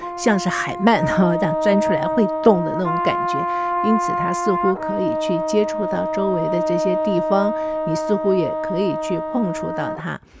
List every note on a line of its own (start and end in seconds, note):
0.00 0.94 F4
0.94 2.84 D#4
2.84 4.74 F4
4.75 9.99 D#4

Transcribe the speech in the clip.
像是海鳗哈、这样钻出来会动的那种感觉。因此，它似乎可以去接触到周围的这些地方，你似乎也可以去碰触到它